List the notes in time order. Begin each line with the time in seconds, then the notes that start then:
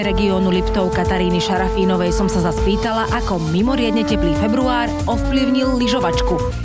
0.00 A3
3.64 D4
5.05 C#4
5.78 B3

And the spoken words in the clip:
regiónu Liptov Kataríny Šarafínovej som sa zaspýtala, ako mimoriadne teplý február ovplyvnil lyžovačku.